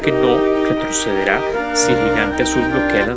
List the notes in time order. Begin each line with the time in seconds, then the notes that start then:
0.00 D#3 D#4 G4 D#5
0.75 D#4 G4 A#4
1.52 A#3 D4 F5
2.29 D#4 G5
2.69 D4 F4